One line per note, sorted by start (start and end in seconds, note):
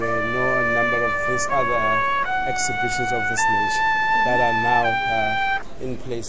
0.00 1.49 D5
1.49 2.24 C#5
2.24 3.36 F#5
3.36 4.83 A5
4.83 5.58 G5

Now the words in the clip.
There were no number of these other exhibitions of this nature that are now uh, in place.